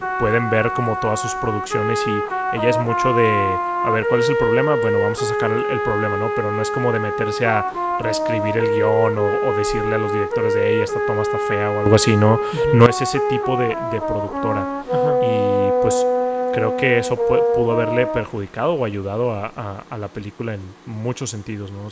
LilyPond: \new Staff \with { instrumentName = "trombone" } { \time 4/4 \tempo 4 = 105 fis'2. gis'4 | fis'8 dis'8 f'2 ais'4~ | ais'4 gis'2.~ | gis'4 fis'8 f'8 dis'4 ais'4 |
gis'2 ais'4 gis'4~ | gis'2 ais'8 fis'8 gis'8 fis'8 | e'8 dis'8 cis'4 b2~ | b2 ais4 dis'4 | }